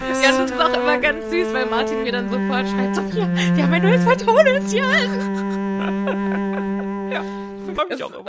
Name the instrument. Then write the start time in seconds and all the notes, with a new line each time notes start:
cello
0.00 C4
0.48 B3
1.04 A3
2.07 G3
3.11 F3
4.13 G3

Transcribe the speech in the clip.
Ja, und das ist auch immer ganz süß, weil Martin mir dann sofort schreibt, Sophia, wir haben ein neues Patronüschen. ich freue mich auch immer.